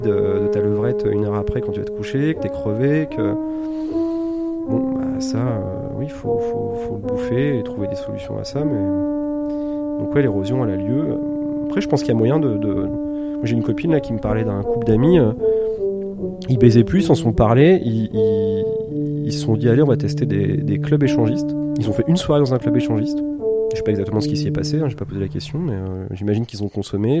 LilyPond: \new Staff \with { instrumentName = "tuba" } { \time 4/4 \tempo 4 = 77 gis2. cis'4 | dis'4 e'4 c'4 cis'4 | ais4 b4 cis'4 d'4~ | d'1~ |
d'4.~ d'16 cis'8 b8 ais8 b8 a16~ | a16 g8 fis8 g8 e8 fis4 a8.~ | a16 d2~ d8. d'4 | cis'4 d'4 a4 d4 | }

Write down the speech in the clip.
de, ta levrette une heure après quand tu vas te coucher, que tu es crevé, que... Bon, bah ça, euh, oui, il faut, le bouffer et trouver des solutions à ça, mais... Donc ouais, l'érosion, elle a lieu. Après, je pense qu'il y a moyen de... Moi, j'ai une copine là qui me parlait d'un couple d'amis, euh, ils baisaient plus, ils s'en sont parlé, ils, se sont dit, allez, on va tester des clubs échangistes. Ils ont fait une soirée dans un club échangiste. Je sais pas exactement ce qui s'y est passé, hein, j'ai pas posé la question, mais euh, j'imagine qu'ils ont consommé.